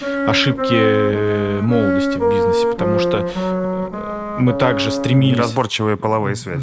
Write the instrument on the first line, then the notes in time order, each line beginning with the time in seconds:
bassoon
0.00 C#4
0.57 C4
1.12 G#3
1.68 C#4
2.19 A#3
2.77 F3
3.34 F#3
3.91 G#3
4.43 C#3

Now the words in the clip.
ошибки молодости в бизнесе, потому что э, мы также стремились... Неразборчивые половые связи.